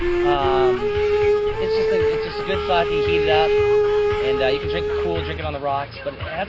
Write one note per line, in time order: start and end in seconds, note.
0.00 0.38 F4
0.39 0.77 F#4
0.77 1.54 G#4
1.54 2.30 A4
2.30 5.37 G#4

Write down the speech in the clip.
Um, it's just a, it's just a good sake, heat it up, and uh, you can drink it cool, drink it on the rocks, but it has